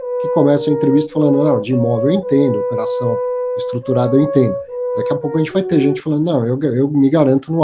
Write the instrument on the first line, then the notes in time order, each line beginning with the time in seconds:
horn
0.00 B4
0.53 A#4
1.11 B4
1.69 C#5
2.21 B4
3.82 C#5
4.67 B4
5.21 A#4
5.50 F#4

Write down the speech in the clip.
que começam a entrevista falando, não, de imóvel eu entendo, operação estruturada eu entendo. Daqui a pouco a gente vai ter gente falando, não, eu, eu me garanto no